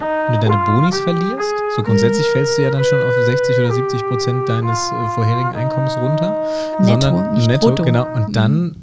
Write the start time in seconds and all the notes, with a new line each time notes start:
0.00 D#4
0.48 F4
0.91 G4
1.38 G#4
1.84 A#4
2.77 B4
3.69 G4
4.62 F4
5.54 D#4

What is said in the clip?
nur deine Bonis verlierst, so grundsätzlich mhm. fällst du ja dann schon auf 60 oder 70 Prozent deines äh, vorherigen Einkommens runter. Netto, sondern nicht netto, brutto. genau. Und dann mhm.